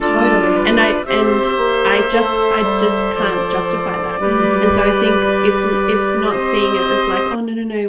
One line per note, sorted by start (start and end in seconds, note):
0.00 1.04 D4
0.00 1.05 F4
0.00 0.51 A4
0.00 1.04 D5
0.54 1.06 B4
1.04 1.57 C4
1.04 2.10 G4
1.04 4.20 C5
1.04 3.15 E5
1.57 2.09 A#3
2.10 2.61 A3
2.10 4.20 A4
2.61 3.14 G3
3.15 4.19 F3
3.15 6.29 D5
4.19 6.30 G3
4.19 7.36 G4
4.19 6.31 B4
6.29 7.36 C4
6.29 7.36 C5
6.29 7.35 D#5